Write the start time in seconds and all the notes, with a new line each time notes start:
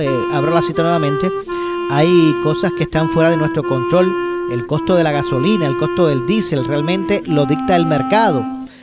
0.04 F4
0.72 G4
1.45 F4
2.90 E4
3.59 F4
4.72 E4
5.09 F4
6.52 E4
7.24 C4